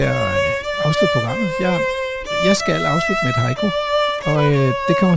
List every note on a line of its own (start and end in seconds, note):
0.01 0.63 C#5
0.63 1.27 D5
1.27 2.24 C5
2.25 2.57 D5
2.59 3.55 E5
3.56 4.21 D5
4.22 4.35 C#5
4.35 4.51 B4
4.53 5.15 C#5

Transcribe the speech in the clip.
at øh, afslutte programmet. Jeg, jeg skal afslutte med et haiku, og øh, det kommer